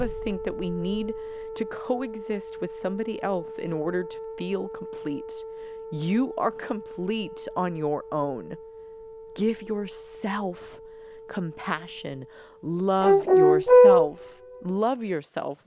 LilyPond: \new Staff \with { instrumentName = "horn" } { \time 4/4 \tempo 4 = 136 a'1~ | a'1~ | a'1~ | a'1~ |
a'1~ | a'1~ | a'1~ | a'4. g'8 fis'4 b'4 | }